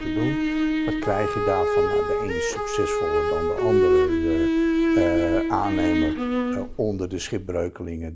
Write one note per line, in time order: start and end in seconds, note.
0.00 1.02 D#4
1.02 2.28 G#4
2.28 2.54 A#4
2.55 3.57 G#4
3.57 4.08 F#4
4.08 5.62 E4
5.64 6.15 D#4
6.16 6.68 B3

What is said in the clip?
te doen. Wat krijg je daarvan? Nou, de ene is succesvoller dan de andere. De aannemer Uh, onder de schipbreukelingen